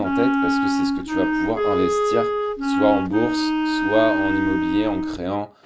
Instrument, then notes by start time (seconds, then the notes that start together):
clarinet
0.00 C#4
1.04 D#4
1.53 G#4
2.56 C#4
3.09 D#4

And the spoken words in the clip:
en tête parce que c'est ce que tu vas pouvoir investir soit en bourse, soit en immobilier en créant